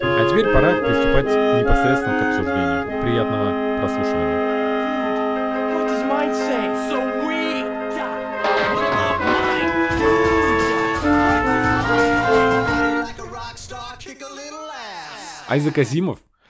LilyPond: <<
  \new Staff \with { instrumentName = "clarinet" } { \time 4/4 \tempo 4 = 147 cis''4 c''4 cis''4 dis''4 | f''4 fis''4 f''4 dis''4~ | dis''1~ | dis''1~ |
dis''1~ | dis''4. e''4 fis''4 gis''8~ | gis''8 a''2~ a''8 f''4 | fis''4 f''2. | }
  \new Staff \with { instrumentName = "trumpet" } { \time 4/4 gis'1~ | gis'1~ | gis'1~ | gis'1~ |
gis'1~ | gis'8 c''4 cis''4 b'4.~ | b'8 cis''2~ cis''8 a'4~ | a'4 ais'4 c''4 ais'4 | }
  \new Staff \with { instrumentName = "clarinet" } { \time 4/4 f'4 dis'4 cis'4 c'4 | cis'4 dis'4 cis'4 c'4~ | c'1~ | c'1~ |
c'1~ | c'8 gis'2 fis'4 e'8~ | e'2. d'4 | dis'4 d'4 c'4 d'4 | }
  \new Staff \with { instrumentName = "tuba" } { \time 4/4 cis4 gis4 ais4 gis4 | cis'4 c'4 cis'4 gis4~ | gis1~ | gis1~ |
gis1~ | gis4. cis'4 dis'4 e'8~ | e'8 a2~ a8 d'4 | c'4 ais4 a4 ais4 | }
>>